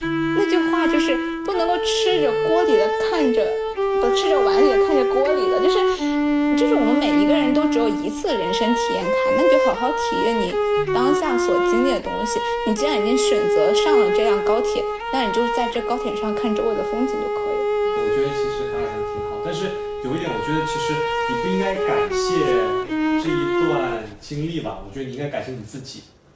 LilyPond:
\new Staff \with { instrumentName = "violin" } { \time 4/4 \tempo 4 = 80 e'2 a'2~ | a'4 g'2 fis'4 | d'2. ais'4 | c''4 ais'4 gis'8 fis'8 f'4 |
ais'4 gis'2. | ais'4 gis'2.~ | gis'2. ais'4~ | ais'4 gis'8 fis'4 dis'8 f'4 | }